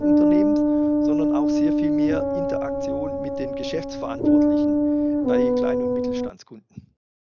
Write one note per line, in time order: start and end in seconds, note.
0.00 2.09 D4
2.09 4.20 C#4
4.22 5.24 D4
5.24 6.29 B3